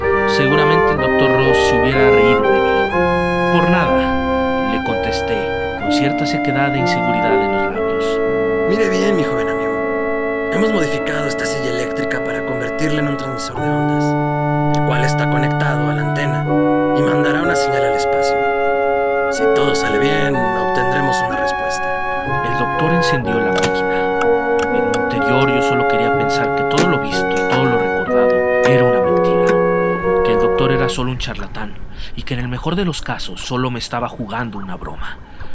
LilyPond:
<<
  \new Staff \with { instrumentName = "trumpet" } { \time 4/4 \tempo 4 = 62 d''4 dis''4 f''8 g''8 gis''4 | g''2 f''2 | e''1~ | e''2 fis''2~ |
fis''2 f''2 | fis''4 a''4 gis''2 | fis''2 f''2 | fis''4 dis''4 cis''2 | }
  \new Staff \with { instrumentName = "horn" } { \time 4/4 ais'8 a'8 g'4 gis'8 ais'8 c''4~ | c''4 ais'4 a'2~ | a'1~ | a'1~ |
a'4 b'4 cis''2~ | cis''2.~ cis''8 b'8 | ais'2 gis'2 | ais'4 fis'4 gis'4 fis'4 | }
  \new Staff \with { instrumentName = "trombone" } { \time 4/4 g'8 f'8 dis'8 d'8 c'4 f'4~ | f'4 e'2 d'4 | cis'1~ | cis'2 d'2~ |
d'8 e'8 fis'4 gis'2 | cis'4 fis'2 f'4 | cis'1~ | cis'4 b2 ais4 | }
  \new Staff \with { instrumentName = "tuba" } { \time 4/4 g4 c'8 ais8 gis8 g8 f4 | c'4 cis'4 d'4 f8 g8 | a1~ | a2 d2~ |
d4 d'4 cis'2 | a8 gis8 fis4 cis'4 cis4 | fis4 ais8 b8 cis'4 cis4 | fis4 b4 f4 fis4 | }
>>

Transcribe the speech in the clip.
Seguramente el doctor Ross se hubiera reído de mí. Por nada, le contesté, con cierta sequedad e inseguridad en los labios. Mire bien, mi joven amigo. Hemos modificado esta silla eléctrica para convertirla en un transmisor de ondas, el cual está conectado a la antena y mandará una señal al espacio. Si todo sale bien, obtendremos una respuesta. El doctor encendió la máquina. En mi interior yo solo quería pensar que todo lo visto y todo lo recordado era una mentira. Que el doctor era solo un charlatán y que en el mejor de los casos solo me estaba jugando una broma.